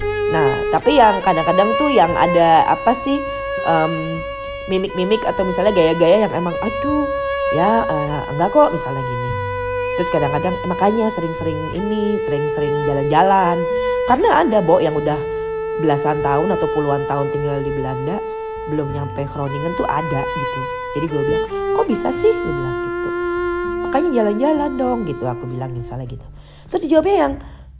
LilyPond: \new Staff \with { instrumentName = "violin" } { \time 4/4 \tempo 4 = 74 gis'4 ais'8 cis''4 c''8 cis''4~ | cis''2 b'2 | cis''2 b'2~ | b'2~ b'8 a'4.~ |
a'8 b'4 a'2~ a'8~ | a'1 | b'2 a'8 g'8 f'4~ | f'1 | }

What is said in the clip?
Nah tapi yang kadang-kadang tuh yang ada apa sih um, mimik-mimik atau misalnya gaya-gaya yang emang aduh ya uh, enggak kok misalnya gini. Terus kadang-kadang makanya sering-sering ini sering-sering jalan-jalan. Karena ada bo yang udah belasan tahun atau puluhan tahun tinggal di Belanda belum nyampe Groningen tuh ada gitu. Jadi gue bilang kok bisa sih? Gue bilang gitu. Makanya jalan-jalan dong gitu. Aku bilang misalnya gitu. Terus dijawabnya yang